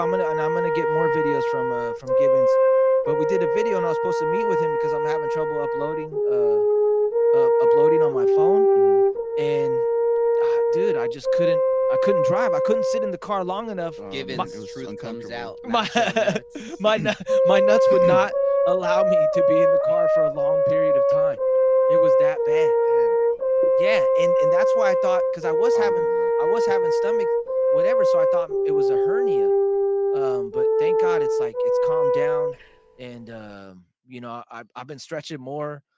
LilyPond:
\new Staff \with { instrumentName = "horn" } { \time 4/4 \tempo 4 = 59 ais'2 c''4 ais'4~ | ais'2 gis'4 ais'4 | g'4 ais'2 c''4~ | c''4 ais'2.~ |
ais'4 c''4 cis''8 dis''8 cis''8 dis''8 | cis''4 c''4 ais'4 c''4~ | c''4 ais'2 c''4 | g'2 a'4 b'4 | }